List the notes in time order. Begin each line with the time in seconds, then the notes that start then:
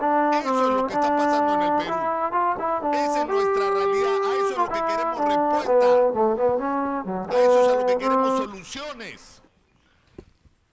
0.00 D4
0.43 C4
0.90 D4
1.87 E4
2.32 F4
2.59 E4
2.81 D4
3.28 G4
4.56 F4
4.69 E4
5.16 D4
5.66 B3
6.13 A3
6.36 B3
6.58 C#4
7.04 F#3
7.29 B3
8.00 C4